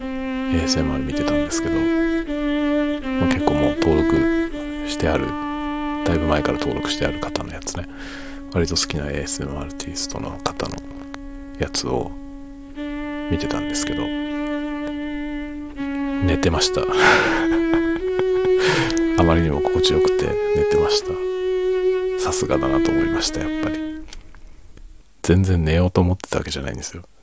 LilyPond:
\new Staff \with { instrumentName = "viola" } { \time 4/4 \tempo 4 = 80 c'4. d'8 e'4 d'4 | c'8 d'8 e'4 d'2~ | d'2 cis'2~ | cis'1~ |
cis'4 d'2.~ | d'4 cis'4 fis'4 e'4 | fis'4 e'4 fis'4 gis'4 | fis'2 e'4 dis'4 | }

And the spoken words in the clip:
ASMR 見てたんですけど、まあ、結構もう登録してある、だいぶ前から登録してある方のやつね、割と好きな ASMR アーティストの方の やつを見てたんですけど、寝てましたあまりにも心地よくて寝てました。さすがだなと思いました、やっぱり。全然寝ようと思ってたわけじゃないんですよ。